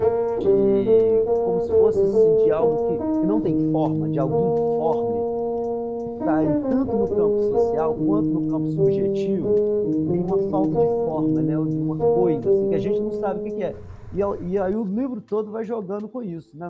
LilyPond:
\new Staff \with { instrumentName = "tuba" } { \time 4/4 \tempo 4 = 140 ais4 g4 a4 ais4 | a8 g8 a4 ais4 dis'4 | dis2 ais2~ | ais2~ ais8 dis'8 d'8 c'8 |
ais8 gis4 ais4 dis4.~ | dis8 g4. gis4 dis8 f8 | g8 dis8 ais4 dis2 | ais4 g4 gis2 | }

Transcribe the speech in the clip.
de como se fosse assim, de algo que, que não tem forma, de algo informe, está tanto no campo social quanto no campo subjetivo, tem uma falta de forma, né, de uma coisa assim que a gente não sabe o que, que é. E, e, aí o livro todo vai jogando com isso, né?